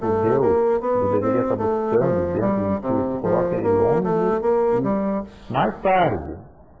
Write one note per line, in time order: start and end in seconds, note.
0.00 0.40 A3
0.40 0.80 A#3
0.80 1.20 B3
1.20 1.57 C4
1.57 1.97 A3
2.00 2.40 F3
2.40 2.80 G3
2.81 3.21 C3
3.23 3.62 F3
3.62 4.02 A#3
4.03 4.41 A3
4.41 4.82 A#3
4.83 5.23 G3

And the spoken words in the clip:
o Deus que tu deveria estar buscando dentro de ti, tu coloca ele longe e mais tarde,